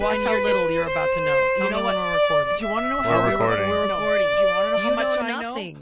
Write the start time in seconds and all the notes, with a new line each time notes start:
0.00 B4
0.86 C5
1.72 D5
2.62 E5
3.49 D5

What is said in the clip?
Watch and how you're- little you're about to know. Tell you know me when we're recording. Do you want to know We're how recording. We're No. recording. Do you want to know You how much know I nothing.